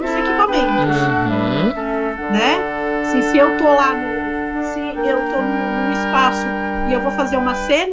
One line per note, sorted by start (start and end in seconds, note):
0.00 0.44 C4
0.00 0.45 E4
0.00 0.45 A4
0.00 0.21 E5
0.24 0.45 F#5
0.45 0.86 B3
0.45 1.72 D4
0.45 0.86 B4
0.45 0.86 G5
0.86 1.28 A3
0.86 1.29 F#4
0.86 1.28 F#5
1.28 1.71 G3
1.28 1.74 B4
1.28 2.14 E5
1.72 2.18 A3
1.72 2.14 C#4
1.72 5.04 A4
2.14 4.53 D3
2.14 7.72 D4
2.14 4.93 F#5
4.53 4.95 D4
4.93 5.36 A#3
4.93 7.72 G5
5.04 7.29 A#4
5.36 7.72 G3
7.31 7.72 B4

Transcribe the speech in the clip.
nos equipamentos, Uhum. né? Se, se eu tô lá no. Se eu tô num, num espaço e eu vou fazer uma cena,